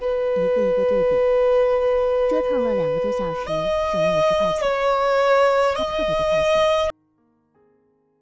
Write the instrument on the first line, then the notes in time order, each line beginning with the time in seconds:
violin
0.00 B4
3.46 D#5
4.61 C#5
5.75 D#5